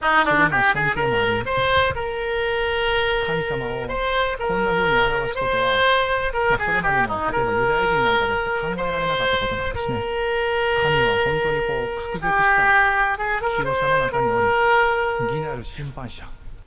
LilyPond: \new Staff \with { instrumentName = "oboe" } { \time 4/4 \tempo 4 = 123 dis'8 d'8 g'8 gis'8 ais'4 c''4 | ais'1 | c''4 ais'2 c''4~ | c''4 ais'8 gis'8 g'8 dis'8 ais'4~ |
ais'2 c''2 | ais'1~ | ais'4 g'2 gis'8 ais'8 | c''4 ais'2. | }